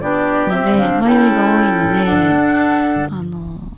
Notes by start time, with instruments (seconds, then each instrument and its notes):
0.00 bassoon B3, clarinet D4, oboe G4, flute D5
0.49 clarinet C4, bassoon C4, flute E5
0.77 clarinet D4, flute F5
1.03 bassoon C#4, clarinet E4, oboe A4, flute G5
2.04 bassoon D4, clarinet D4, flute F#5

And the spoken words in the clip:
ので迷いが多いのであの